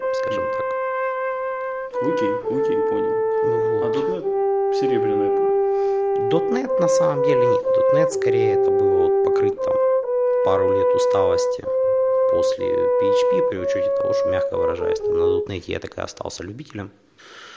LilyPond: \new Staff \with { instrumentName = "horn" } { \time 4/4 \tempo 4 = 124 c''1 | b'4 a'2.~ | a'8. g'2.~ g'16~ | g'4.~ g'16 c''4 b'4 c''16~ |
c''8. g'2. c''16~ | c''8. b'2.~ b'16 | c''2 b'2 | cis''2 b'8 a'8 gis'4 | }